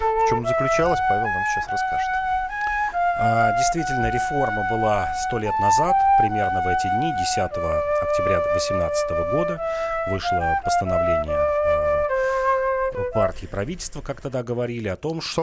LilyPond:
\new Staff \with { instrumentName = "flute" } { \time 4/4 \tempo 4 = 144 a'4 e''4 fis''4 gis''4 | fis''2 gis''4 f''4~ | f''4 fis''2.~ | fis''4 a''4 g''4 fis''4~ |
fis''2 d''2~ | d''2. e''4~ | e''8 f''8 g''8 f''8 e''4 d''4~ | d''4 c''2 b'8 e''8 | }